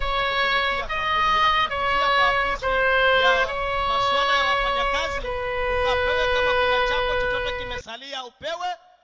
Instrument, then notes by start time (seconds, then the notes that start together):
oboe
0.00 C#5
0.89 D#5
1.70 C#5
2.62 C5
3.47 C#5
5.23 B4